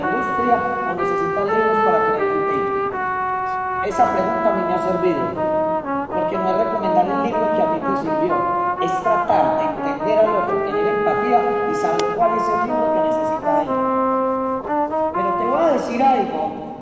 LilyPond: \new Staff \with { instrumentName = "trombone" } { \time 4/4 \tempo 4 = 123 fis'2 g'4 a'4~ | a'8 g'4. fis'2 | e'2. dis'4 | cis'8 dis'8 e'4 dis'8 cis'8 dis'4 |
cis'8 dis'8 f'4 fis'8 f'8 dis'4 | cis'8 dis'8 f'8 g'8 gis'2~ | gis'4 f'4 dis'4. d'8 | c'2 d'8 dis'8 f'4 | }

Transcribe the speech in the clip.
industria o necesitas libros para creer en ti? Esa pregunta a mí me ha servido, porque no es recomendar el libro que a ti te sirvió, es tratar de entender al otro, tener empatía y saber cuál es el libro que necesita él. Pero te voy a decir algo,